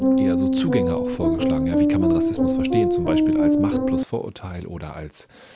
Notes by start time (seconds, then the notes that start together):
0.00 C4
0.67 B3
1.21 E4
1.39 C4
1.71 D4
2.00 E4
2.37 C4
2.70 F4
3.04 D#4
3.36 D4
3.72 C4